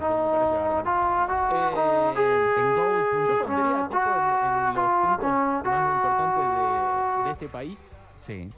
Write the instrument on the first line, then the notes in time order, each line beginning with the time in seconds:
trombone
0.00 D#4
0.85 F4
1.29 F#4
1.75 D#4
2.15 G#4
3.46 C#4
3.92 F#4
4.75 F4
5.21 C#4
5.64 F#4